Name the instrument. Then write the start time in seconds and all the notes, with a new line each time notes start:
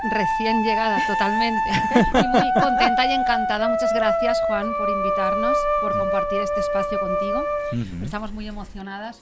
flute
0.00 A5
2.14 F#5
3.56 E5
4.60 D5